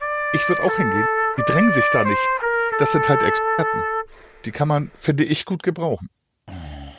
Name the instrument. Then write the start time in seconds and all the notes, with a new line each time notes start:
trumpet
0.00 D5
0.68 A4
1.37 D5
2.04 C5
2.41 A#4
2.71 A4